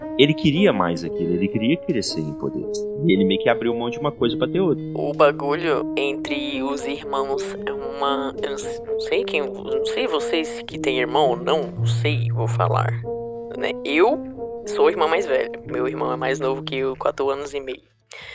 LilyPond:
\new Staff \with { instrumentName = "tuba" } { \time 4/4 \tempo 4 = 115 dis'4 c'4 gis4 cis'4 | dis'4 gis4 a4 ais4 | dis2. dis'4 | d'8 c'8 ais8 gis8 g8 gis8 ais8 c'8 |
gis8 ais8 a8 g4 a4 ais8~ | ais8 dis4 f4 ais,4.~ | ais,4 ais4 b4 c'8 ais8 | gis4 ais4 dis2 | }